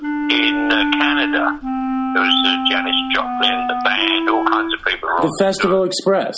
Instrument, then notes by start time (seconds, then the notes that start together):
clarinet
0.00 D4
1.61 C4
3.19 B3
3.97 E4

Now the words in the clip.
in uh, Canada. There was uh, Janis Joplin, the band, all kinds of people. The. Festival Express.